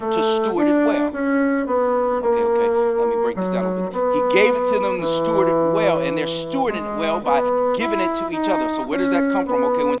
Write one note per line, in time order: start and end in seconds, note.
0.00 0.54 A3
0.56 1.12 D4
1.12 1.66 C#4
1.66 2.21 B3
2.21 3.33 A#3
3.35 3.91 F#3
3.92 4.98 B3
4.98 6.65 E3
6.68 7.23 G#3
7.23 7.78 B3
7.79 8.31 E4
8.31 8.87 D#4
8.90 9.46 C#4
9.46 9.98 B3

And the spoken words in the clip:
to steward it well. Okay, okay, let me break this down a little bit. He gave it to them to steward it well, and they're stewarding it well by giving it to each other. So, where does that come from? Okay, when